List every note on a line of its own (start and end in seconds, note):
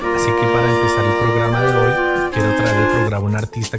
0.00 1.54 A#3
0.00 1.55 F4
0.00 2.31 D5
0.00 1.51 A#5
1.51 2.30 B3
1.51 1.94 G4
1.51 2.28 G5
1.94 2.32 F4
2.30 2.69 C4
2.30 2.70 D#4
2.30 3.08 C5
2.30 3.08 G#5
2.69 3.07 D4
2.69 3.08 F4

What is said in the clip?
Así que para empezar el programa de hoy, quiero traer el programa a un artista